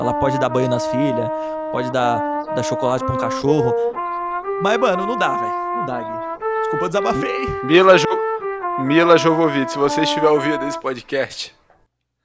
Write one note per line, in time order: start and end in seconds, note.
0.00 0.48 D4
0.48 1.96 D#4
2.01 2.45 D4
2.45 2.95 D#4
2.97 3.44 C4
3.44 3.93 A#3
3.95 4.43 F4
4.43 4.92 G4
4.92 5.90 F4
5.90 6.39 E4
6.40 6.89 A4
6.94 7.90 G4
7.90 8.39 A4
8.40 8.61 G4
8.61 8.86 F4
8.86 9.84 E4
9.86 10.34 D4
10.34 10.83 E4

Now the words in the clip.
Ela pode dar banho nas filhas, pode dar, dar chocolate pra um cachorro. Mas, mano, não dá, velho. Não dá, Gui. Desculpa, eu desabafei. Mila, jo... Mila Jovovich, se você estiver ouvindo esse podcast,